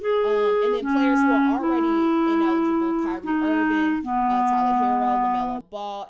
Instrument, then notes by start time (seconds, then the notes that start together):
clarinet
0.00 G#4
0.80 C#4
1.59 E4
3.23 D#4
4.02 B3